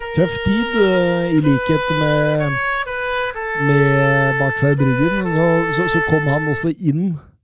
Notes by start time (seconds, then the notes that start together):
0.00 A#4
1.43 B4
2.38 C#5
2.85 B4
3.34 A4
4.77 B4
5.24 A4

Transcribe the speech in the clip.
tøff tid, øh, i likhet med, med Bart Verbruggen. Så, så, så kom han også inn